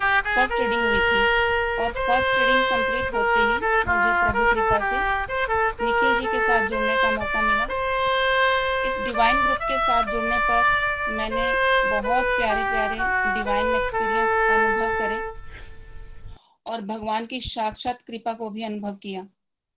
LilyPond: \new Staff \with { instrumentName = "oboe" } { \time 4/4 \tempo 4 = 125 g'8 gis'8 ais'2. | c''2~ c''8 ais'4 a'8 | f'4 ais'8 a'8 g'4 c''8 a'8 | ais'4 a'4 c''4 d''4 |
c''2. d''4 | e''4 d''2~ d''8 c''8~ | c''4 b'4 g'4 fis'4 | b'4 a'2. | }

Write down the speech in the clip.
फ़र्स्ट रीडिंग हुई थी और फ़र्स्ट रीडिंग कंप्लीट होते ही मुझे प्रभु कृपा से निखिल जी के साथ जुड़ने का मौका मिला। इस डिवाइन ग्रुप के साथ जुड़ने पर मैंने बहुत प्यारे प्यारे डिवाइन एक्सपीरियंस अनुभव करें और भगवान की साक्षात कृपा को भी अनुभव किया।